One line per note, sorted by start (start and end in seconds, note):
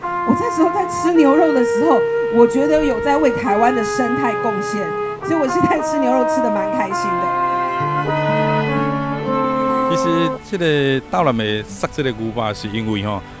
0.02 1.14 F4
1.14 3.45 A#4
3.45 5.18 G#4
5.21 5.47 G4
5.47 5.76 F4
5.77 6.90 D#4
6.90 8.05 F4
8.07 8.64 D#4
8.65 9.23 C#4
9.23 10.37 C4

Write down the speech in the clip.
我这时候在吃牛肉的时候，我觉得有在为台湾的生态贡献。所以我现在吃牛肉吃得蛮开心的。其实这个到了没杀这个牛吧，是因为吼，